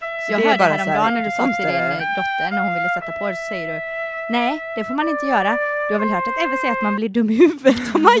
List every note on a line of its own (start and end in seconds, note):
0.00 1.00 E5
1.02 2.00 F5
2.00 2.50 G5
2.50 3.00 F5
3.01 4.99 E5
4.99 5.98 D5
5.98 6.98 C5